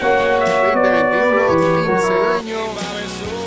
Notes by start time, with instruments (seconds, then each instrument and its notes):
0.00 tuba A#3, trombone F#4, horn C#5, trumpet F#5
0.40 trumpet E5
0.73 tuba B3, trumpet D5
1.11 horn B4
1.29 trombone G4
1.48 tuba E3, trumpet C#5
1.84 tuba F#3, trombone F#4, horn A#4
2.02 trombone E4